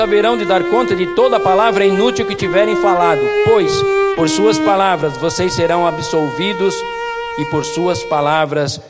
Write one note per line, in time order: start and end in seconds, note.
0.01 1.18 F4
1.18 2.38 G4
2.40 2.99 F4
2.99 3.59 G#4
3.59 4.17 G4
4.17 4.77 D#4
4.79 8.39 A#4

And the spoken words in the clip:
haverão de dar conta de toda palavra inútil que tiverem falado, pois por suas palavras vocês serão absolvidos e por suas palavras